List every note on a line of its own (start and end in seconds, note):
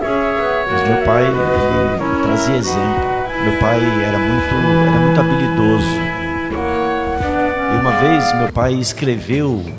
0.00 0.37 C#4
0.00 0.65 G#4
0.00 1.32 C#5
0.00 0.65 E5
0.38 0.68 B3
0.65 1.33 A#3
0.65 1.96 F#4
0.65 1.00 F#5
1.00 1.32 E5
1.32 1.99 B3
1.32 1.97 B4
1.32 1.98 D#5
1.98 2.63 C#4
1.98 2.60 E4
1.98 2.64 A#4
1.98 2.27 C#5
2.27 2.59 E5
2.60 3.25 D#4
2.60 3.25 F#4
2.60 6.52 B4
2.60 3.27 F#5
3.25 4.56 E4
3.25 7.20 E4
3.25 6.53 G#5
4.58 5.87 E3
5.87 6.52 E4
6.52 7.19 A#3
6.52 7.17 C#5
6.52 7.84 F#5
7.19 7.84 B3
7.19 7.53 D4
7.19 8.50 D5
7.54 7.82 C#4
7.82 8.49 G#3
7.82 8.47 B3
7.82 8.49 F5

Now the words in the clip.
mas meu pai ele trazia exemplo. Meu pai era muito era muito habilidoso. E uma vez meu pai escreveu